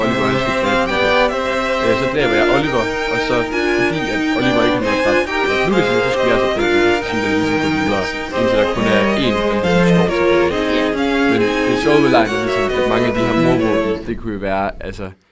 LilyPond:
<<
  \new Staff \with { instrumentName = "violin" } { \time 4/4 \tempo 4 = 137 e''4. f''8 g''4 e''4~ | e''4 f''4 g''2 | gis''4 g''2 gis''4 | g''4 f''4 dis''4 f''4 |
g''2. dis''4~ | dis''2 f''8 dis''8 cis''4 | dis''4 f''4 gis''2 | fis''8 e''8 dis''4 e''4 cis''4 | }
  \new Staff \with { instrumentName = "violin" } { \time 4/4 c''2 d''4 c''4~ | c''4 ais'2.~ | ais'2 d''4 c''4 | ais'8 dis''8 c''2 ais'4~ |
ais'2. c''4 | cis''4 c''2 ais'4 | gis'1 | cis''4 b'2~ b'8 a'8 | }
  \new Staff \with { instrumentName = "viola" } { \time 4/4 g'1~ | g'4 f'4 dis'2 | f'4 dis'4 d'4 dis'8 f'8 | g'4 gis'4 g'4 f'4 |
dis'2. g'8 gis'8 | ais'4 gis'4 a'4 f'4 | dis'4 cis'4 dis'4 e'4 | fis'2 e'2 | }
  \new Staff \with { instrumentName = "cello" } { \time 4/4 c4 c'4 b4 c'4~ | c'4 d'4 dis'2 | d'4 dis'4 b4 c'8 d'8 | dis'8 c'8 gis8 ais8 c'4 d'4 |
dis'4 dis4 dis'4 c'4 | g4 gis4 f4 ais4 | c'4 cis'4 c'4 cis'8 b8 | ais4 b8 a8 gis8 e8 a4 | }
>>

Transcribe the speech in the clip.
Oliver Ja. ja. han skulle dræbe Lukas. Ja. Øh, så dræber jeg Oliver, og så fordi at Oliver ikke har noget at dræbe, dræbe Lukas endnu, så skulle jeg så dræbe Lukas, og Ja. sådan vil det ligesom gå videre, Præcis. indtil der kun er en, der ligesom står tilbage. Ja, Men det sjove ved lejen er ligesom, at mange af de her morvåben, det kunne jo være altså,